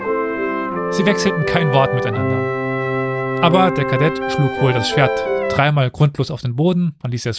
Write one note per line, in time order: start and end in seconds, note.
0.00 0.36 A3
0.00 1.42 C4
0.00 0.72 E4
0.00 0.70 C5
0.36 0.70 G3
0.70 1.40 F3
0.70 1.41 A4
0.70 2.12 D5
1.40 2.10 G3
1.40 2.12 B3
1.40 4.90 G4
2.12 3.50 C3
2.12 4.55 C4
2.12 3.51 E5
3.50 4.54 C4
3.50 4.21 C5
4.21 5.25 G5
4.55 4.89 B3
4.55 4.89 D4
4.89 5.24 A3
4.89 5.59 E4
4.89 5.60 C5
5.25 5.59 G3
5.25 5.42 F#5
5.42 5.60 E5